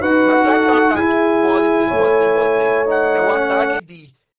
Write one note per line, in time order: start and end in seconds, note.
0.00 0.95 D#4
0.00 0.95 F#4
0.00 0.44 B4
0.00 0.96 F#5
0.44 0.92 A4
0.94 1.91 E4
0.94 2.86 E4
0.94 1.88 G#4
0.94 2.86 G#5
1.88 3.80 A3
1.88 3.78 C#5
2.86 3.33 D#4
2.86 3.80 F#5
3.33 3.80 C#4